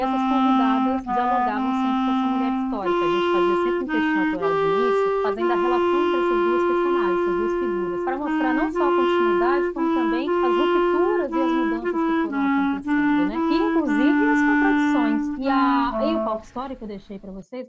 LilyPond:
\new Staff \with { instrumentName = "clarinet" } { \time 4/4 \tempo 4 = 117 c'2 b4 c'4~ | c'4. f'2 dis'8~ | dis'8 g'2 f'4.~ | f'1 |
dis'4 f'2 e'4 | f'2 e'4 f'16 e'8. | cis'4 d'4 e'4 d'4~ | d'2 cis'4 a4 | }